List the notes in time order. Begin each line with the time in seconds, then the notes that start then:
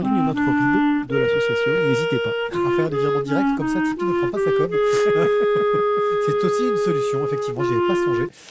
0.00 C4
0.32 D4
1.08 A#4
2.51 F4
2.89 G#4
3.24 C#4
3.58 D#4
3.96 F4
4.32 G4
4.68 G#4
7.55 F4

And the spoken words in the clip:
ligne notre RIB de l'association, n'hésitez pas. à faire des virements directs, comme ça Tipeee ne prend pas sa com. c'est aussi une solution, effectivement, j'y avais pas songé.